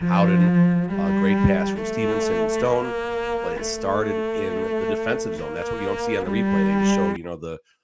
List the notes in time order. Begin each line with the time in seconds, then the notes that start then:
0.00 F3
0.88 G3
1.76 A3
2.65 A#3
3.59 A3
5.38 A#3
6.26 G3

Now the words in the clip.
Howden, uh, great pass from Stephenson and Stone, but it started in the defensive zone. That's what you don't see on the replay. They just show, you know, the